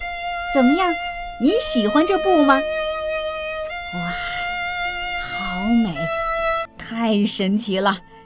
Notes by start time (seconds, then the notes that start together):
0.00 F5
1.47 D#5
3.69 F5
5.95 E5